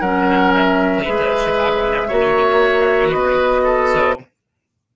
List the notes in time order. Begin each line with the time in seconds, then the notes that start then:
0.00 F#3 C#4 A#4 F#5
0.54 E5
1.04 G#3 G#4 B4
2.08 A#3 F#4 C#5
3.08 B3 B4 D#5
3.63 A4